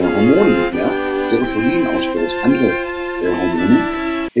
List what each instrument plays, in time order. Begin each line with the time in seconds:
0.00 cello C#4, viola F4, violin G#4 F5
0.36 cello C4
0.71 cello B3, viola D4, violin G4 G5
1.44 cello C4, viola E4, violin C5
2.16 viola F4, cello F4, violin A5
2.49 violin G5
2.84 violin A5
3.23 cello E4
3.56 cello D4, viola E4, violin E5
3.95 cello C#4